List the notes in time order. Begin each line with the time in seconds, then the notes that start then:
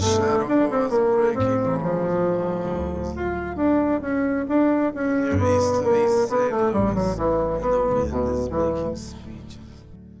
0.00 A3
0.47 D4
0.70 C4
0.89 A#3
1.33 C4
1.82 F3
3.15 F4
3.56 D4
4.01 C#4
4.48 D4
4.94 C#4
5.38 B3
5.82 A#3
6.29 B3
6.50 A3
6.72 G3
6.94 F#3
7.17 E3
7.60 B3
8.10 B2
8.50 E3